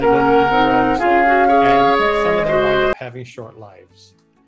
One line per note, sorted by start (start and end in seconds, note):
0.00 0.49 A#3
0.00 0.49 C#4
0.00 0.98 A#4
0.00 0.98 F#5
0.49 0.98 C4
0.49 0.99 D#4
0.98 1.98 C#4
0.98 1.23 F4
0.98 1.48 G#4
0.98 1.96 F5
1.26 1.48 F#4
1.48 2.46 G#4
1.48 2.46 C#5
1.98 2.93 G#3
1.98 2.93 D#5
2.47 2.93 F#4
2.47 2.93 C5